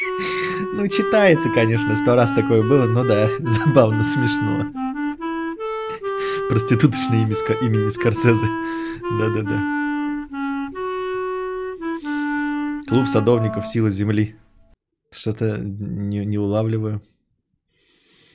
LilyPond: \new Staff \with { instrumentName = "clarinet" } { \time 4/4 \tempo 4 = 140 fis'2 g'4 e'4 | d'4 cis'4 fis'4 g'4 | e'4 d'2 c'8 d'8 | e'4 a'4 g'2 |
c'4 a'4 g'8 f'8 e'4~ | e'4 f'4 d'2 | cis'4 fis'2~ fis'8 e'8 | d'2 cis'4 a4 | }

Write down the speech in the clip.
Ну, читается, конечно, сто раз такое было, но да, забавно, смешно. Проституточное имя имени Скорцезе. Да-да-да. Клуб садовников Сила Земли. Что-то не, не улавливаю.